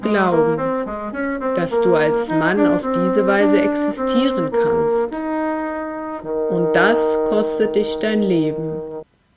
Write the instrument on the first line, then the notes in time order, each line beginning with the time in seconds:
bassoon
0.02 G#3
0.30 A#3
0.57 C4
0.85 G#3
1.12 C#4
1.40 C4
1.70 A#3
2.27 D#4
2.55 D4
2.81 C4
3.38 D4
3.96 C4
4.51 A#3
5.10 D#4
6.23 D#3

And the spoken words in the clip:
glauben, dass du als Mann auf diese Weise existieren kannst und das kostet dich dein Leben.